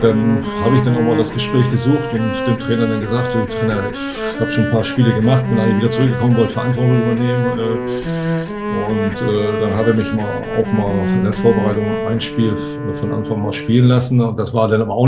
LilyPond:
\new Staff \with { instrumentName = "cello" } { \time 4/4 \tempo 4 = 138 cis4 gis4 dis4 gis4 | ais4 c'4 cis'4 b4 | a8 b8 cis'8 a8 d'4 cis'8 b8 | a8 g4 a8 b8 c'8 b8 a8~ |
a8 b4 b,4 e4 gis8~ | gis8 a8 b8 a4 d'8 cis'8 b8 | a8 g8 fis4 g4 a4 | d1 | }